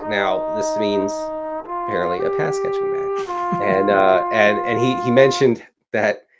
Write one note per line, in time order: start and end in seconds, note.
0.00 1.64 D#4
1.65 2.18 F4
2.18 3.27 G4
3.27 5.45 F4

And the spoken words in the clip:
Now this means apparently a pass catching back, and uh, and and he he mentioned that